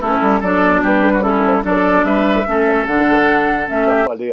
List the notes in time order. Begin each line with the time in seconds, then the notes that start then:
0.00 A3 C#4 E4 A4
0.21 G3
0.40 F#3 D4 A4 D5
0.82 G3 G4 B4
1.12 F#4
1.22 C#4 E4 A4
1.62 F#3 D4 A4 D5
2.04 G3 B4 E5
2.46 A3 C#4 A4
2.86 D3 D4 F#5
3.66 A3 C#4 E5
3.87 G4